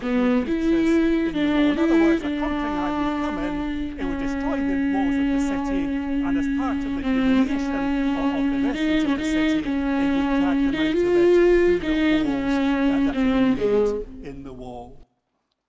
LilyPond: \new Staff \with { instrumentName = "viola" } { \time 4/4 \tempo 4 = 137 b4 e'2 d'4 | e'4 d'2.~ | d'4 cis'2.~ | cis'1 |
c'4 cis'2. | dis'8. cis'16 dis'4 cis'2~ | cis'8 dis'8 f'2 dis'4 | cis'2 c'4 gis4 | }